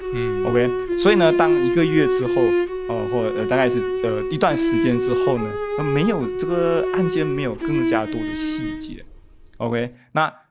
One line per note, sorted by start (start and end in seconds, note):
0.00 0.87 F#4
0.87 1.77 F4
1.77 2.21 F#4
2.24 2.67 F4
2.67 4.46 F#4
4.48 4.91 E4
4.91 5.35 F#4
5.36 6.20 G#4
6.20 7.55 F#4
7.61 8.01 E4
8.01 8.91 D#4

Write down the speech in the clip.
嗯 OK，所以呢，当一个月之后，哦、或呃大概是呃一段时间之后呢，呃没有这个案件没有更加多的细节。OK，那